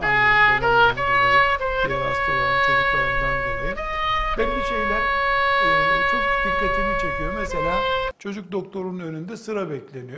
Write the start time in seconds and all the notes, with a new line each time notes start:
0.01 G#4
0.61 A#4
0.96 C#5
1.59 C5
1.88 C#5
3.76 D#5
4.37 C#5
7.49 C5